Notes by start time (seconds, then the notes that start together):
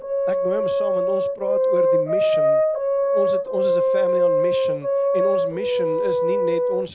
0.00 C#5
1.39 C5
2.06 D#5
2.74 C#5
3.45 C5
4.81 C#5
5.51 B4